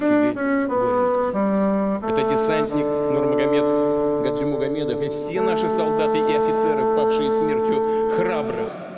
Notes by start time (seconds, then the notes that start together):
0.00 D4
0.35 C#4
0.68 B3
1.32 G3
2.01 A3
2.68 D3
5.34 A3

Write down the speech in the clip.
Сергей Горенко. Это десантник Нурмагомед Гаджимугамедов и все наши солдаты и офицеры, павшие смертью храбрых